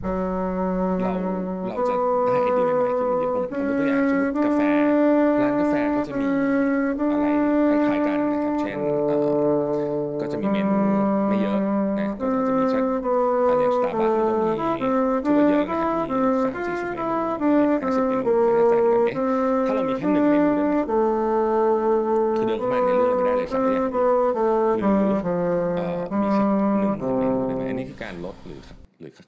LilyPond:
\new Staff \with { instrumentName = "bassoon" } { \time 4/4 \tempo 4 = 69 fis2 b2 | cis'4 d'2 cis'4 | d'2 d2 | g2 c'4 b4 |
a8. e'16 c'8 d'8 e'8 c'8 f'8 e'8 | d'8 c'8 ais4 c'4 d'4 | a2 b4 c'8 b8 | a8 g8 f4 g4 c4 | }